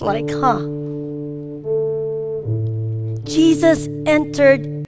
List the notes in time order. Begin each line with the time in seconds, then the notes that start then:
0.01 D3
1.63 A3
2.44 A2
3.23 D3